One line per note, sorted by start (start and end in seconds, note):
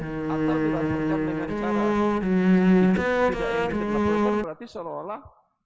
0.00 1.48 D#3
1.48 2.21 G#3
2.21 2.95 F#3
2.97 3.33 B3
3.33 3.70 A#3
3.72 4.44 G#3